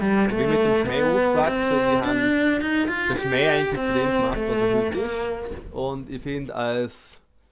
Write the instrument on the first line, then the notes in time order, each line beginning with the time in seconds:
cello
0.00 G3
0.30 A3
0.86 B3
1.46 C4
2.03 D4
2.61 D#4
2.88 F4
3.18 G4
3.75 C4
4.34 A3
4.93 A#3